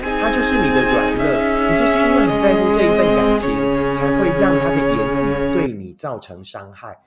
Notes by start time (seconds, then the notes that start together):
0.00 C4 D#4 G#4 G#5
1.16 C#4 E5
1.70 C#4
2.26 G#3 D#5
2.85 C4
3.41 C#3 C#4 C#5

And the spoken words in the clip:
他就是你的软肋，你就是因为很在乎这一份感情，才会让他的言语对你造成伤害。